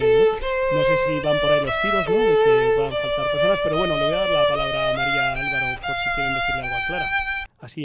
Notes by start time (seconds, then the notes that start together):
0.00 A4
0.41 C5
1.23 D5
1.66 E5
2.06 A4
2.90 D5
3.72 D#5
4.13 D5
4.55 D#5
4.95 F5
5.35 G5
5.82 F5
6.62 G5